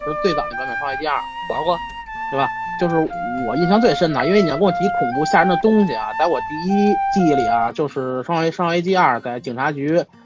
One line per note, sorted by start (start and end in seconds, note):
0.00 0.51 D5
0.51 1.02 G5
1.04 2.06 A#5
2.06 2.79 A5
2.79 3.05 G5
3.08 4.09 F5
4.09 4.60 E5
4.62 5.11 F5
5.11 5.62 G5
5.64 6.66 A5
6.67 7.19 G5
7.19 7.70 F5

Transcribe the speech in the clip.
就是最早那版本《生化危机二》，玩过，对吧？就是我印象最深的，因为你要跟我提恐怖吓人的东西啊，在我第一记忆里啊，就是《生化危生化危机二》在警察局，